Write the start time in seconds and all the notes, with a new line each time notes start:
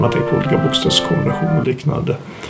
0.00 A#3 F4 A#4
0.07 D5
0.24 A4
0.41 C4 G4 E5
0.83 F3 A4 D5
1.22 G3 B3 G4
1.46 F4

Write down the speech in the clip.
Man tänker på olika bokstavskombinationer och liknande.